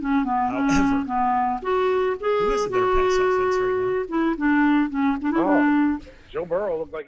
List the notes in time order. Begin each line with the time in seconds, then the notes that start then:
0.00 C#4
0.24 B3
0.52 C#4
1.05 B3
1.62 F#4
2.20 G#4
2.69 F#4
4.08 E4
4.37 D4
4.89 C#4
5.21 D4
5.31 E4
5.44 D4